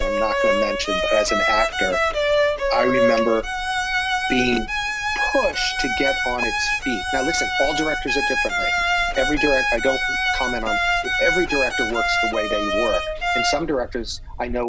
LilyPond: \new Staff \with { instrumentName = "violin" } { \time 4/4 \tempo 4 = 141 cis''2 dis''4 e''4 | fis''8 e''8 d''4 cis''2 | fis''2. gis''4~ | gis''4 fis''2 gis''4 |
fis''2. gis''4 | f''4. fis''8 gis''4 fis''4~ | fis''4 f''4 fis''4 gis''8 fis''8 | f''4 dis''2 f''4 | }